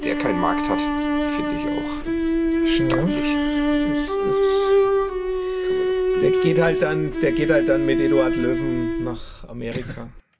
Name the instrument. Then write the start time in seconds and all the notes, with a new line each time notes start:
viola
0.00 D4
2.05 E4
3.06 D4
4.07 G4
5.08 F#4
7.13 E4